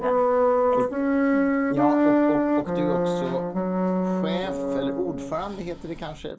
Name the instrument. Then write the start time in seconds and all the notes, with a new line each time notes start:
bassoon
0.00 B3
0.89 C#4
1.75 D4
2.65 F3
3.53 F#3
4.41 C#3